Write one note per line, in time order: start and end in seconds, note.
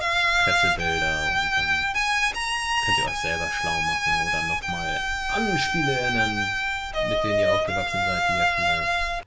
0.00 0.77 F5
0.79 1.94 G5
1.94 2.33 G#5
2.34 3.07 A#5
3.07 4.60 G#5
4.62 6.92 G5
6.93 7.67 D#5
7.67 9.21 F5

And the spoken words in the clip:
Pressebilder und dann könnt ihr euch selber schlau machen oder nochmal an Spiele erinnern, mit denen ihr aufgewachsen seid, die ihr vielleicht